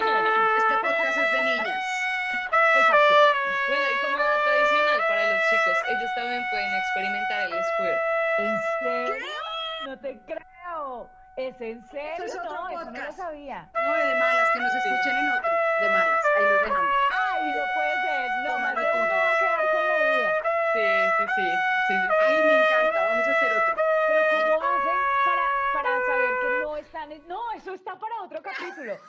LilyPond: \new Staff \with { instrumentName = "trumpet" } { \time 4/4 \tempo 4 = 72 a'4 e''4 fis''4 e''8 d''8 | cis''4 d''4 e''4 fis''4~ | fis''4 e''2 fis''4~ | fis''1~ |
fis''8 e''4 fis''4 e''4 d''8 | cis''8 fis''2 e''4 dis''8~ | dis''8 e''4 fis''4 dis''4 e''8~ | e''8 dis''4 cis''4. b'4 | }